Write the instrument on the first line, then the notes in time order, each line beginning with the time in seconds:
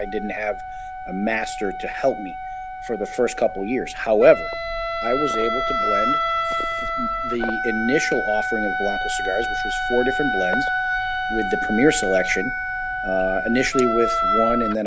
oboe
0.00 F#5
4.20 E5
7.39 F#5
13.72 E5